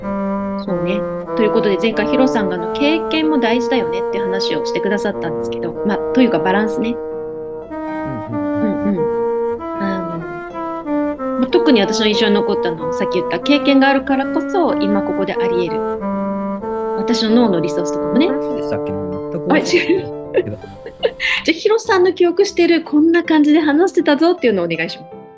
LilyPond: \new Staff \with { instrumentName = "bassoon" } { \time 4/4 \tempo 4 = 94 g4 f4 e4 d4 | a4 ais2. | ais,4 dis2. | dis'4 d'4 ais4 e'4 |
f'8 e'8 d'8 c'8 ais8 a8 ais4 | b4 c'4 cis'4 d'4 | ais8 a8 g4 a4 d4~ | d1 | }